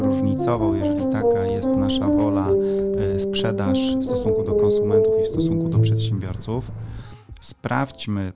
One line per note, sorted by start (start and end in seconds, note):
0.00 0.39 C4
0.39 0.58 F4
0.58 0.78 E4
0.80 0.99 D4
0.99 1.19 C4
1.20 1.61 A#3
1.62 2.02 C4
2.03 2.44 D4
2.44 3.65 G3
3.65 4.06 C4
4.07 4.24 B3
4.24 4.44 A3
4.48 4.88 G#3
4.88 5.29 A3
5.34 5.73 E3
5.73 6.13 A2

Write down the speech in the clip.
różnicował, jeżeli taka jest nasza wola, y, sprzedaż w stosunku do konsumentów i w stosunku do przedsiębiorców. Sprawdźmy